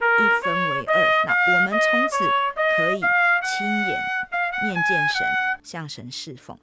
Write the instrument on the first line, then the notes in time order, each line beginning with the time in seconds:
trumpet
0.00 A#4
0.42 C#5
0.87 D#5
1.27 F5
1.71 D#5
2.11 C#5
2.56 D#5
3.01 F5
3.41 F#5
4.31 F5
4.52 F#5
4.74 G#5
5.14 F#5